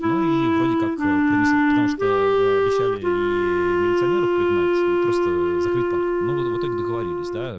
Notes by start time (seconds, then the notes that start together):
0.00 E4
0.97 D4
1.97 G4
3.01 F4